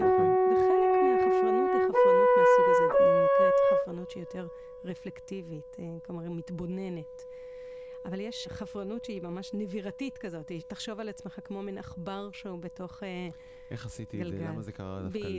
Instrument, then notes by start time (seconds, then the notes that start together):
horn
0.00 F#4
1.93 B4
2.91 C#5
3.87 B4